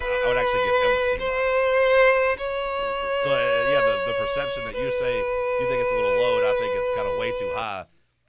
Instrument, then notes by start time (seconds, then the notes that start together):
violin
0.00 B4
1.19 C5
2.37 C#5
4.73 B4